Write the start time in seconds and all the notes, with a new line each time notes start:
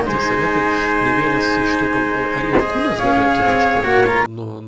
0.00 D#4 C5
0.06 G#3 G#5
2.56 G#4 D#5
2.97 C#4 C#5 F5
3.40 C4
3.83 A#3 F#4 F#5
4.06 F4 A#5